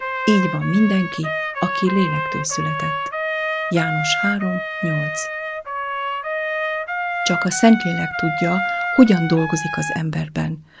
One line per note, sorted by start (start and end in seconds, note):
0.00 0.60 C5
0.60 1.22 C#5
1.23 1.54 D#5
1.54 1.86 C#5
1.86 2.48 C5
2.49 3.11 C#5
3.11 3.73 D#5
3.75 4.38 F5
4.39 5.64 D#5
5.65 6.23 C#5
6.23 6.86 D#5
6.87 7.49 F5
7.50 8.12 F#5
8.12 9.04 F5
9.04 9.36 F#5
9.36 9.98 G#5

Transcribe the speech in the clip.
Így van mindenki, aki lélektől született. János 3, 8 Csak a Szentlélek tudja, hogyan dolgozik az emberben,